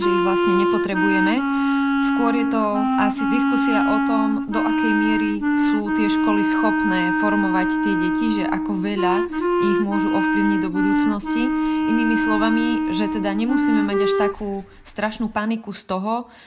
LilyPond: \new Staff \with { instrumentName = "clarinet" } { \time 4/4 \tempo 4 = 134 f'2 dis'4 cis'4~ | cis'2 c'4 cis'4~ | cis'2 dis'2 | d'4 dis'2.~ |
dis'1 | f'8. dis'16 f'4 dis'2 | d'4 dis'2.~ | dis'2 d'4 g'4 | }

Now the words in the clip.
že ich vlastne nepotrebujeme, Skôr je to asi diskusia o tom, do akej miery sú tie školy schopné formovať tie deti, že ako veľa ich môžu ovplyvniť do budúcnosti. Inými slovami, že teda nemusíme mať až takú strašnú paniku z toho,